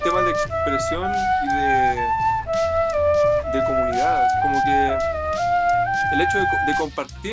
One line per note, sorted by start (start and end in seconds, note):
0.00 0.48 D5
0.49 0.98 E5
1.00 1.46 F#5
1.46 1.94 G5
1.95 2.44 A5
2.45 2.92 E5
2.92 3.41 D5
3.42 3.91 E5
3.91 4.40 F#5
4.40 4.88 G5
4.88 5.12 E5
5.12 5.37 D#5
5.37 5.84 F5
5.84 6.81 G5